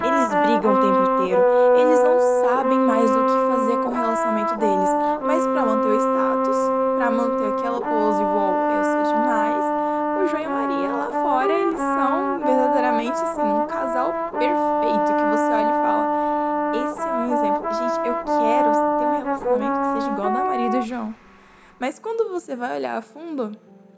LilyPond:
\new Staff \with { instrumentName = "trombone" } { \time 4/4 \tempo 4 = 92 e'8 d'8 c'4 b2 | c'2 e'4 d'4 | c'1 | d'1 |
cis'4 d'8 g'8 cis'4 d'4 | e'8 d'8 e'4 d'2~ | d'2 e'8 d'8 e'4 | d'4. cis'16 b16 cis'4 fis'4 | }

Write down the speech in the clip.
Eles brigam o tempo inteiro. Eles não sabem mais o que fazer com o relacionamento deles. Mas para manter o status, para manter aquela pose, wow, eu sou demais. O João e a Maria lá fora, eles são verdadeiramente assim, um casal perfeito que você olha e fala: esse é o meu exemplo. Gente, eu quero ter um relacionamento que seja igual da Maria e do João. Mas quando você vai olhar a fundo,